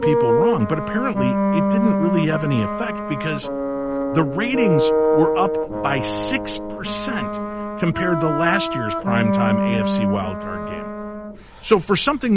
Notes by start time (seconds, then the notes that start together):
0.00 A#3
0.57 G#3
1.13 G3
2.27 G#3
3.41 C#3
4.52 D#3
5.69 G#2
6.83 G#3
7.92 E4
9.03 G3
10.19 G#3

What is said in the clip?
people wrong, but apparently it didn't really have any effect because the ratings were up by 6% compared to last year's primetime AFC wildcard game. So for something